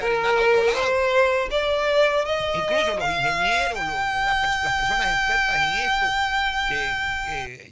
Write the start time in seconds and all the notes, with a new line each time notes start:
0.00 A#4
0.74 C5
1.50 D5
2.25 D#5
3.00 F5
3.74 G5